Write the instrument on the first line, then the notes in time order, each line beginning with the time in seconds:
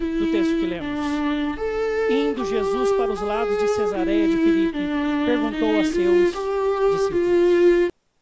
viola
0.00 E4
0.79 D4
1.57 A4
2.37 G4
3.16 G#4
3.95 E4
4.73 D4
5.52 D#4
5.92 F4
6.34 G4
7.12 F4